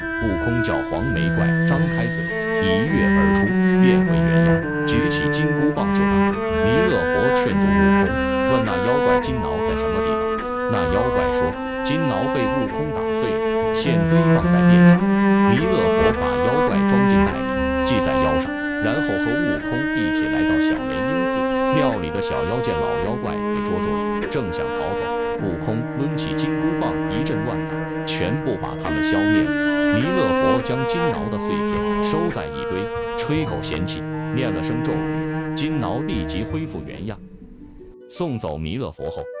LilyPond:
\new Staff \with { instrumentName = "cello" } { \time 4/4 \tempo 4 = 52 e'4 e4 a8 g8 fis8 e8 | d4 g8 a8 b8 g8 c'8 b8 | a4 b4 c'4 a4 | e8 f8 g8 a8 b8 g8 c'4 |
d'4 dis'4 c'4 ais4 | gis4 ais4 dis2~ | dis4 dis'8 d'8 c'8 ais8 gis4 | ais4 dis2. | }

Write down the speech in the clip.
悟空叫黄眉怪张开嘴，一跃而出，变回原样，举起金箍棒就打。弥勒佛劝住悟空，问那妖怪金挠在什么地方？那妖怪说：“金挠被悟空打碎了，现堆放在殿上。”弥勒佛把妖怪装进袋里，系在腰上，然后和悟空一起来到小雷音寺庙里的小妖见老妖怪给捉住了，正想逃走，悟空抡起金箍棒一阵乱打，全部把他们消灭了。弥勒佛将金挠的碎片收在一堆，吹口仙气，念了声咒语，金挠立即恢复原样。送走弥勒佛后，